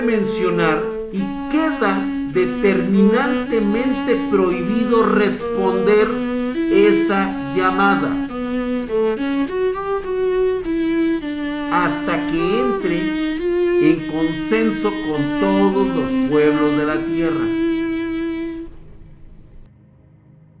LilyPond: \new Staff \with { instrumentName = "viola" } { \time 4/4 \tempo 4 = 103 a2 cis'2 | b4 a8 b8 cis'4.~ cis'16 b16~ | b4~ b16 ais4 b4 e'8.~ | e'16 cis'2 b4 a8 cis'16~ |
cis'16 fis'8 g'8 fis'4 e'4 d'8.~ | d'4~ d'16 g'8. dis'4 f'4 | dis'2 d'4 c'4 | d'4 e'2. | }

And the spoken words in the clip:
mencionar y queda determinantemente prohibido responder esa llamada hasta que entre en consenso con todos los pueblos de la tierra.